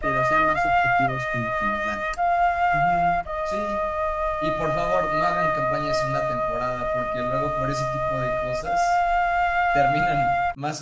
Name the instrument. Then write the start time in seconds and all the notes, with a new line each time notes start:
flute
0.01 D#5
0.54 F5
1.08 D#5
2.16 F5
3.25 D#5
8.64 F5